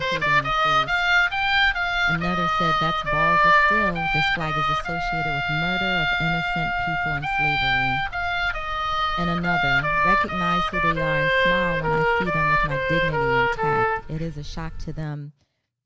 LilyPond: \new Staff \with { instrumentName = "oboe" } { \time 4/4 \tempo 4 = 137 c''8 d''8 dis''4 f''4 g''4 | f''4 dis''2 d''4~ | d''4 g''4 dis''4 f''4~ | f''1~ |
f''8 g''2 f''4 dis''8~ | dis''4. f''4 d''4 dis''8~ | dis''8 d''8 c''2 ais'4 | d''4 c''4 ais'4 a'4 | }